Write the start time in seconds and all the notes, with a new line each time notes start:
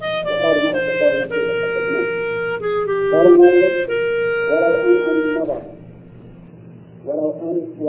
0.00 D#5
0.24 D5
0.73 C5
1.29 A#4
2.60 G#4
2.86 G4
3.39 C5
3.88 A#4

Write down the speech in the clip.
وقالوا ما استطاعوا نفسي حدثناه قال المؤلف ولو أن عن النظر ولو ان